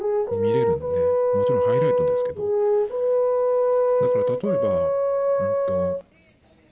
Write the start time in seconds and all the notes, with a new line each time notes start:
0.00 G#4
0.27 A#4
0.80 B4
2.35 G#4
2.89 B4
4.43 C#5